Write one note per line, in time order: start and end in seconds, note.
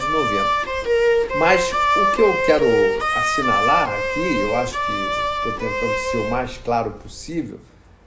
0.00 0.64 D5
0.66 0.85 C5
0.85 1.28 A#4
1.29 1.72 C5
1.72 2.14 D5
2.16 2.58 C5
2.58 3.00 A#4
3.00 3.43 D#5
3.43 3.86 D5
3.86 4.71 C5
4.72 5.58 D5
5.59 6.45 C5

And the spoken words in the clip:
de 90. Mas o que eu quero assinalar aqui, eu acho que estou tentando ser o mais claro possível,